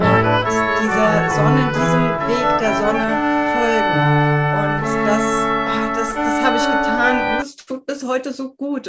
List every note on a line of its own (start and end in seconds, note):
0.00 0.45 A2
0.00 0.22 C#4
0.00 0.42 E4
0.00 0.23 A4
0.23 0.41 D4
0.23 0.45 B4
0.41 0.66 A3
0.41 0.85 E4
0.41 1.74 A4
0.41 0.88 C#5
0.66 0.87 G#3
0.87 1.06 F#3
0.87 1.74 F#4
0.87 1.09 D5
1.06 1.28 E3
1.06 1.30 C#5
1.30 1.77 D3
1.30 2.17 B4
1.74 2.18 E3
1.74 2.40 E4
1.74 2.18 G#4
2.18 2.40 C#4
2.18 7.01 A4
2.18 2.61 E5
2.40 2.62 B3
2.40 2.62 D4
2.61 2.83 C#4
2.61 2.84 E4
2.61 2.82 G5
2.82 3.05 A3
2.82 3.06 C#4
2.82 2.93 F#5
2.94 3.05 G5
3.06 4.81 D4
3.06 3.92 D4
3.06 4.82 F#5
3.92 4.80 D3
4.80 6.11 A3
4.80 6.13 C#4
4.80 6.14 E5
6.13 7.42 D4
6.13 6.56 D4
6.13 7.02 F#5
6.56 7.00 C#4
7.01 7.42 B3
7.01 7.42 B4
7.01 7.42 G5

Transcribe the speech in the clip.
Und dieser Sonne, diesem Weg der Sonne folgen. Und das oh, das, das habe ich getan und das tut bis heute so gut